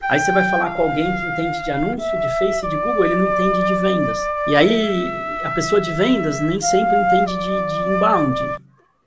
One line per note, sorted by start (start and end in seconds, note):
0.01 0.65 G5
0.65 1.97 F5
1.97 2.62 E5
2.62 4.59 D5
4.59 6.57 E5
6.61 7.25 F5
7.25 8.57 D5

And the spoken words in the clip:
Aí você vai falar com alguém que entende de anúncio, de Face e de Google, ele não entende de vendas. E aí a pessoa de vendas nem sempre entende de, de inbound.